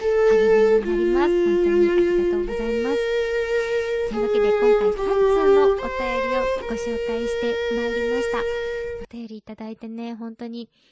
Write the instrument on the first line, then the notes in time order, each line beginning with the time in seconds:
viola
0.00 A4
0.83 F4
2.47 A#4
4.12 G#4
4.97 G4
5.78 C5
6.61 A#4